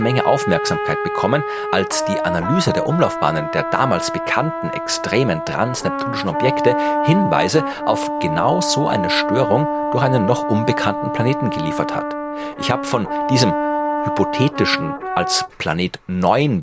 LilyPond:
\new Staff \with { instrumentName = "trombone" } { \time 4/4 \tempo 4 = 124 gis'1 | dis'4 e'8 dis'8 e'2~ | e'1 | cis'4 d'2~ d'8 cis'8 |
d'1~ | d'1~ | d'2 cis'4 d'4~ | d'2 cis'4 fis'4 | }